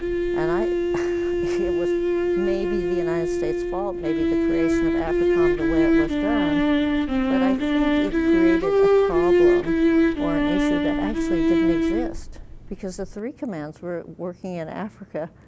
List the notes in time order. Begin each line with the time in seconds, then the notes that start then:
0.00 F4
4.03 E4
5.07 F4
5.59 E4
6.08 D4
7.07 C4
7.60 D4
8.12 E4
8.61 G4
9.12 F4
9.64 E4
10.16 D4
11.13 E4